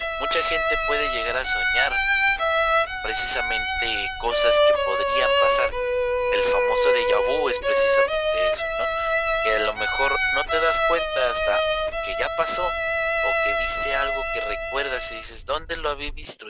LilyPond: \new Staff \with { instrumentName = "violin" } { \time 4/4 \tempo 4 = 126 e''2. fis''4 | g''4 e''4 fis''2~ | fis''4 d''4 cis''2 | b'1 |
cis''4 dis''4 e''2~ | e''8 fis''4. e''4 dis''4~ | dis''4 e''2.~ | e''1 | }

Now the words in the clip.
mucha gente puede llegar a soñar precisamente cosas que podrían pasar. El famoso de vu es precisamente eso, ¿no? Que a lo mejor no te das cuenta hasta que ya pasó o que viste algo que recuerdas y dices, ¿dónde lo había visto?